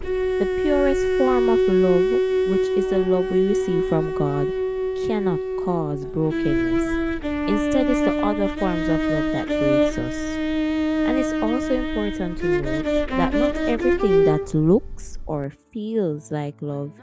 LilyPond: \new Staff \with { instrumentName = "viola" } { \time 4/4 \tempo 4 = 133 fis'1~ | fis'1~ | fis'1~ | fis'2 e'2 |
d'2. dis'4~ | dis'4 d'4 dis'2~ | dis'2.~ dis'8 f'8 | dis'8 d'8 c'8 d'8 dis'8 f'8 g'4 | }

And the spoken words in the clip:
The purest form of love, which is the love we receive from God, cannot cause brokenness. Instead, it's the other forms of love that breaks us. And it's also important to note that not everything that looks or feels like love